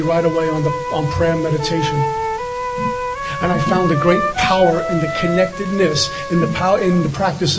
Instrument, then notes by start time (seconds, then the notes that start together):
flute
0.01 B4
1.58 A4
2.37 B4
3.14 C#5
3.93 D5
4.33 F#5
4.71 E5
5.50 C#5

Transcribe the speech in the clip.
right away on, the, on prayer meditation. And I found a great power in the connectedness in the, power, in the practice